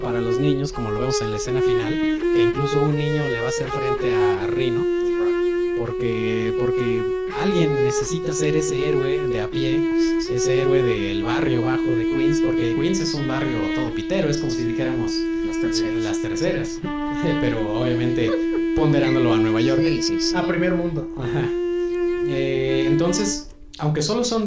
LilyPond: \new Staff \with { instrumentName = "viola" } { \time 4/4 \tempo 4 = 82 fis'4 gis'4 fis'8 dis'8 f'8 gis'8 | ais'4 gis'8 fis'8 f'2 | fis'2 gis'4 fis'4~ | fis'4 e'4 fis'4 e'4~ |
e'2 dis'4 e'4~ | e'2. d'4 | e'1~ | e'4 f'2 e'8 d'8 | }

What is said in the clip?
para los niños, como lo vemos en la escena final, que incluso un niño le va a hacer frente a Rino, porque, porque alguien necesita ser ese héroe de a pie, ese héroe del barrio bajo de Queens, porque Queens es un barrio todo pitero, es como si dijéramos Las eh, terceras. las terceras, pero obviamente ponderándolo a Nueva York. Sí, sí, sí. A primer mundo. Ajá. Eh, entonces, aunque solo son